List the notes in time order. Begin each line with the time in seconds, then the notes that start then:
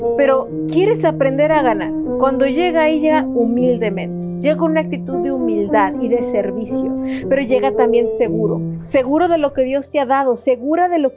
0.00 A#3
0.48 D#3
1.52 D#4
2.05 B3
3.09 C4
3.57 F3
5.12 F4
5.38 E4
5.67 D4
5.93 C4
6.15 B3
6.69 C4
7.22 F#3
7.49 G#3
7.73 A3
8.24 E3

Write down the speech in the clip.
pero quieres aprender a ganar. Cuando llega ella humildemente, llega con una actitud de humildad y de servicio, pero llega también seguro, seguro de lo que Dios te ha dado, segura de lo